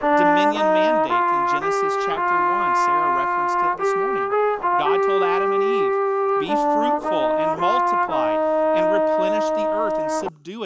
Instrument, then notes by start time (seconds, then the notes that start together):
trombone
0.01 D4
0.55 D#4
1.09 F4
1.61 G4
2.15 F4
3.78 G4
4.30 G#4
4.62 F4
4.85 G4
6.47 D4
7.03 D#4
7.58 F4
8.08 D#4